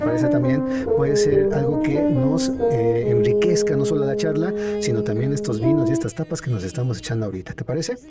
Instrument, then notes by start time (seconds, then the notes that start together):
tuba
0.00 D#4
0.22 D4
0.42 C4
0.86 A#3
1.06 G#3
1.31 G3
1.50 A#3
1.71 D#4
1.94 D4
2.14 C4
2.59 A#3
3.01 G#3
5.62 E4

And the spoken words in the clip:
parece también puede ser algo que nos eh, enriquezca no solo la charla, sino también estos vinos y estas tapas que nos estamos echando ahorita, ¿te parece?